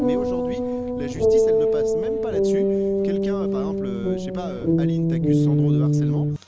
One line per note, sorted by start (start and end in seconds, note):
0.00 1.15 B3
1.19 2.31 A3
2.31 4.02 G3
4.02 4.60 F#3
4.63 5.20 E3
5.20 6.36 D3